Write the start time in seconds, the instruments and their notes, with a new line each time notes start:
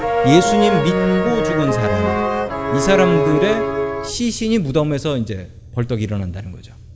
0.00 cello A#3, trombone A#4, viola C#5, flute F5
0.43 cello G#3
0.85 cello F#3, flute D#5
1.26 cello D#3
1.66 cello G#3, trombone G#4, viola C5
2.05 trombone F#4
2.47 cello C#3, trombone E4, viola G#4, flute C#5